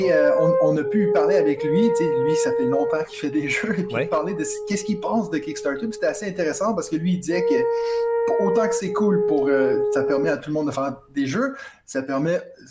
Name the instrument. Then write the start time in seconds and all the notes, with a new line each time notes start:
horn
0.00 C5
0.80 G#4
1.56 A#4
3.08 G#4
7.30 A#4
8.84 G#4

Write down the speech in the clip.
et euh, on, on a pu parler avec lui, tu sais, lui ça fait longtemps qu'il fait des jeux, et puis Ouais. parler de ce- qu'est-ce qu'il pense de Kickstarter, c'était assez intéressant parce que lui il disait que autant que c'est cool pour euh, ça permet à tout le monde de faire des jeux, ça permet